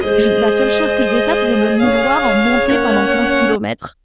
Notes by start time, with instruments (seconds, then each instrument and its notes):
0.00 tuba G#3, cello G#4, clarinet C5, violin D#5
1.78 tuba C#4, clarinet C#5, violin F5
2.68 tuba A#3, cello C#4, violin F#5